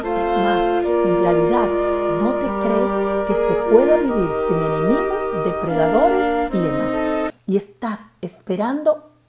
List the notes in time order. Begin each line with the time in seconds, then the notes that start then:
0.00 A3 F4 C5 F5
0.82 A#3 A#4 D5
1.66 G#3
2.44 G3 G4
3.27 A#3 G#4
3.66 F4
4.05 D#3 G4 D#5
5.68 A#3 D4 F5
6.48 C4 D#4 D#5
6.92 A4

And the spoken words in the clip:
Es más, en realidad no te crees que se pueda vivir sin enemigos, depredadores y demás. Y estás esperando